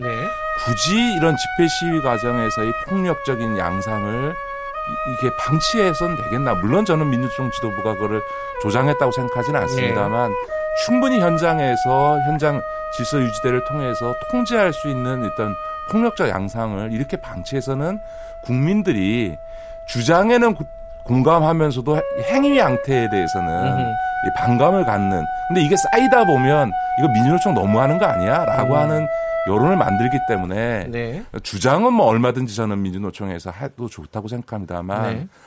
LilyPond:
\new Staff \with { instrumentName = "flute" } { \time 4/4 \tempo 4 = 63 dis''4 fis''4 dis''4 cis''4~ | cis''4 dis''2 cis''4~ | cis''4 b'2 dis''4 | fis''4 dis''2.~ |
dis''4 e''2.~ | e''2. cis''4 | fis''2. g''4 | fis''4 e''2 fis''4 | }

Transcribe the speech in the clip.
네. 굳이 이런 집회 시위 과정에서의 폭력적인 양상을 이- 이게 방치해서는 되겠나? 물론 저는 민주총 지도부가 그거를 조장했다고 생각하지는 않습니다만 충분히 현장에서 현장 질서 유지대를 통해서 통제할 수 있는 일단 폭력적 양상을 이렇게 방치해서는 국민들이 주장에는 구- 공감하면서도 행위 양태에 대해서는 반감을 갖는. 근데 이게 쌓이다 보면 이거 민주노총 너무하는 거 아니야?라고 음. 하는 여론을 만들기 때문에 네. 주장은 뭐 얼마든지 저는 민주노총에서 해도 좋다고 생각합니다만 네.